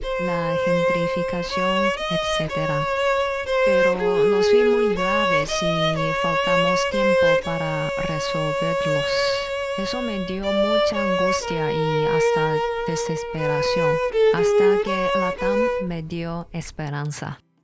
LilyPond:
\new Staff \with { instrumentName = "violin" } { \time 4/4 \tempo 4 = 121 c''2. cis''4 | dis''4 cis''2 c''4 | gis'2 cis''4 dis''4 | cis''2 c''4 cis''4~ |
cis''1~ | cis''4 d''4 cis''4 ais'4~ | ais'2. b'4~ | b'8 a'8 gis'4 cis''4 b'4 | }